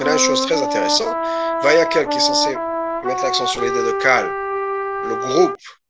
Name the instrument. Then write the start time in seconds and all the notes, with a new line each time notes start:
trombone
0.00 C4
0.49 D4
1.01 E4
2.03 D4
2.53 E4
3.04 F#4
3.57 G4